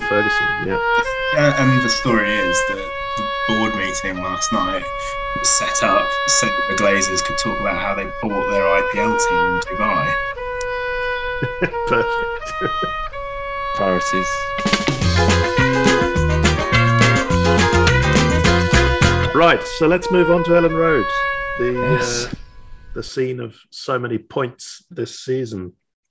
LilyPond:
\new Staff \with { instrumentName = "oboe" } { \time 4/4 \tempo 4 = 87 gis'4 ais'8 c''8 cis''4 c''4 | cis''2 dis''4 cis''4~ | cis''1 | b'4 ais'4 cis''4 b'4~ |
b'4 ais'4 dis''4 cis''4~ | cis''2 b'2 | cis''4 b'8 ais'8 b'2~ | b'4 ais'8 b'8 cis''4. b'8 | }